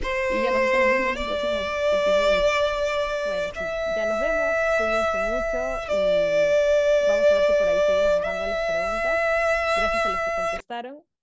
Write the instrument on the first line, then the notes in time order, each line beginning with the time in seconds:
violin
0.03 C5
1.16 D5
3.55 E5
5.88 D5
8.23 E5